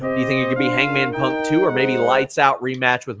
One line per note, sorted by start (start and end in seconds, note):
0.00 0.56 C4
0.00 0.57 G4
0.00 0.85 C5
0.00 0.55 D#5
0.55 1.13 D4
0.55 1.12 F4
0.55 1.12 F5
0.86 1.71 A#4
1.12 2.26 D#4
1.12 1.68 D#4
1.12 1.68 G5
1.68 2.25 G#3
1.68 2.26 C5
1.68 2.24 F#5